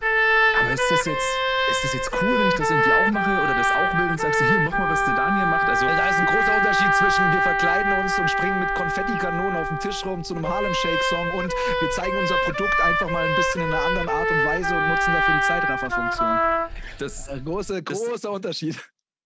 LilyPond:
\new Staff \with { instrumentName = "oboe" } { \time 4/4 \tempo 4 = 115 a'4. b'8 c''2 | b'4 a'4 g'2 | a'4 g'2.~ | g'1~ |
g'1 | c''2 b'4 c''4 | d''4 c''4 b'4 a'4 | g'2~ g'8 f'8 e'4 | }